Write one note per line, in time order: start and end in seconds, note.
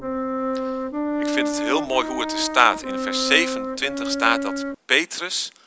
0.00 0.91 C4
0.91 1.86 D4
1.90 2.82 D#4
2.82 3.77 C4
3.81 4.74 C#4